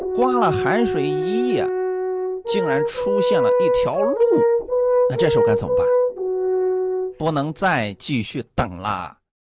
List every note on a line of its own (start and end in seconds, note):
0.00 2.44 F#4
2.44 2.94 A#4
2.94 3.92 B4
3.93 4.16 C#5
4.16 4.65 A#4
4.68 5.15 B4
5.15 5.64 A#4
5.66 6.15 B4
6.16 7.14 F#4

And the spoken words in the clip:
刮了海水一夜，竟然出现了一条路，那这时候该怎么办？不能再继续等了，